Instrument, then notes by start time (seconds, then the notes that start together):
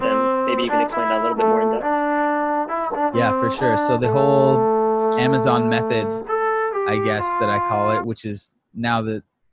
trombone
0.00 C4
0.68 D4
0.91 E4
1.36 A3
1.81 D4
2.68 E4
2.95 D4
3.12 C4
3.59 D4
4.01 A3
6.28 A4
6.72 G4
7.17 F4